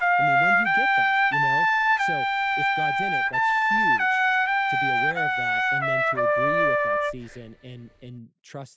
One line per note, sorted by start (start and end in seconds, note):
0.00 0.65 F5
0.65 1.32 G5
1.32 1.98 A5
1.98 3.32 G5
3.32 3.99 A5
3.99 4.47 F#5
4.47 5.13 G5
5.15 5.81 F#5
5.81 6.14 E5
6.16 7.16 D5